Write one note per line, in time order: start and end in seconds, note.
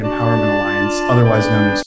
0.00 1.21 D4
0.00 0.61 F#4
0.00 1.83 D5
0.00 1.24 A5
0.61 1.22 F4
1.21 1.82 B3
1.21 1.83 D4
1.21 1.83 G5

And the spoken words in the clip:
empowerment alliance otherwise known as